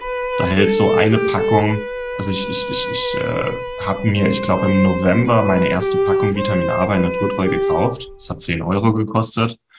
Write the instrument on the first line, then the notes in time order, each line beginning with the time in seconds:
violin
0.00 B4
0.56 A4
1.10 G4
1.37 A4
1.65 B4
4.14 C5
5.25 B4
5.79 G4
6.35 C5
6.90 B4
7.43 G4